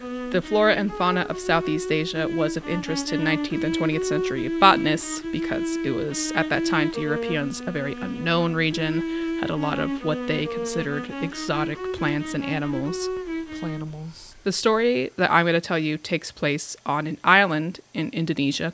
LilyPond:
\new Staff \with { instrumentName = "viola" } { \time 4/4 \tempo 4 = 138 b4 dis'4 gis'4 fis'4~ | fis'4 e'4 d'8 cis'8 d'4 | e'4 fis'4 e'4. dis'8 | e'2 dis'4 e'4 |
ais4 b2. | e'2 cis'4 b4 | ais4 b8 cis'8 dis'8 e'8 fis'8 e'8 | dis'8 cis'8 dis'16 e'16 fis'4 e'8 dis'4 | }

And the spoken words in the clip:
the flora and fauna of Southeast Asia was of interest to 19th and 20th century botanists because it was at that time to Europeans a very unknown region, had a lot of what they considered exotic plants and animals. Planimals. The story that I'm going to tell you takes place on an island in Indonesia